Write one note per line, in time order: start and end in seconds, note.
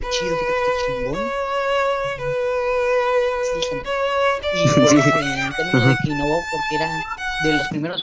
0.02 1.12 B4
1.13 2.18 C#5
2.18 3.83 B4
3.84 4.39 C#5
4.42 4.96 D5
4.96 5.22 E5
5.22 5.35 F#5
5.36 5.49 G5
5.50 6.05 F#5
6.09 7.17 A5
7.17 7.71 F#5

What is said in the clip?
chido, fíjate qué chingón. Sí. Y pues Sí. en términos de que innovó porque era de los primeros